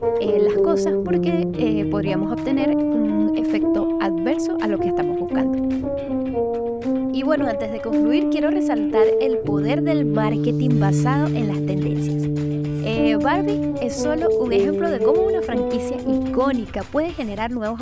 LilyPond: \new Staff \with { instrumentName = "tuba" } { \time 4/4 \tempo 4 = 116 ais8 gis8 g4 f4 dis4 | dis'4 d'4 dis'4 e'4~ | e'4~ e'16 f'4 c'4 cis'8 c'16~ | c'16 ais4 c'4 cis'4 d'8.~ |
d'4~ d'16 a4 d4.~ d16~ | d1~ | d4 d'4. cis'8 b8 a8 | g4 a4 b4 c'4 | }